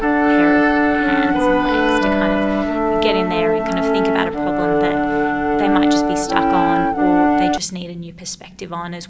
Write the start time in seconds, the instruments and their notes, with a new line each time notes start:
0.00 bassoon D4, clarinet D4, oboe A4, flute F#5
0.99 bassoon C#4
1.34 bassoon B3, oboe B4
1.68 bassoon A3
2.00 bassoon G3, flute E5
2.65 bassoon A3, oboe A4
3.62 clarinet C#4
4.31 bassoon D3, clarinet D4, flute F#5
5.62 bassoon D4
6.26 bassoon C#4, clarinet E4, flute G5
6.93 clarinet D4, bassoon D4, flute F#5